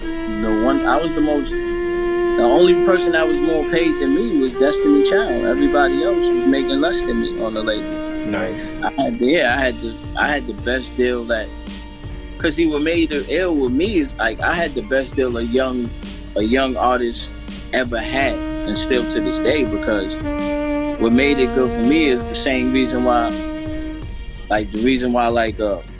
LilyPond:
\new Staff \with { instrumentName = "viola" } { \time 4/4 \tempo 4 = 80 e'2 f'2~ | f'2 g'4 f'4~ | f'2 dis'2 | d'1~ |
d'1~ | d'1 | dis'2. d'4 | ais2 dis'2 | }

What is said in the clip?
the one. I was the most. The only person that was more paid than me was Destiny Child. Everybody else was making less than me on the label. Nice. I had, yeah, I had the I had the best deal that because he what made it ill with me is like I had the best deal a young a young artist ever had, and still to this day because what made it good for me is the same reason why, like the reason why like a,